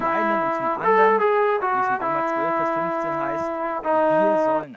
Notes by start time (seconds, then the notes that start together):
0.00 E4
0.84 A4
1.19 G#4
1.61 F#4
2.00 E4
3.83 D#4